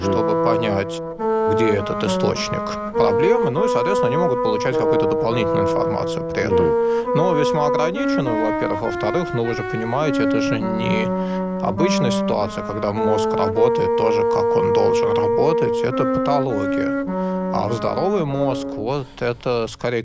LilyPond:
\new Staff \with { instrumentName = "bassoon" } { \time 4/4 \tempo 4 = 102 e2 a4 gis8 fis8 | gis4 ais4 b2 | dis4 e2 ais4 | b4. cis'8 dis'4 f'4 |
fis'4 cis'4 fis2 | g4 gis4 a4 ais4~ | ais2. c'4 | cis'4 fis4 gis4 cis4 | }